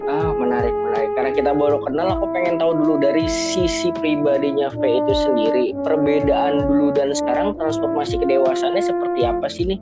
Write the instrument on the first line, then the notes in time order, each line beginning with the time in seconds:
horn
0.00 G#4
1.89 E4
4.72 D4
5.66 C#4
7.07 D4
7.56 E4
8.02 F4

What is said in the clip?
Ah menarik menarik. Karena kita baru kenal aku pengen tahu dulu dari sisi pribadinya V itu sendiri perbedaan dulu dan sekarang transformasi kedewasaannya seperti apa sih nih?